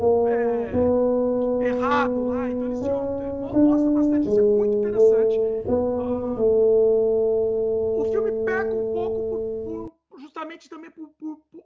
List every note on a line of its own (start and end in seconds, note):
0.00 0.71 A#3
0.73 2.81 B3
2.81 3.52 C#4
3.53 4.23 D4
4.25 4.94 G#3
4.94 5.64 A3
5.67 6.36 B3
6.36 9.88 A3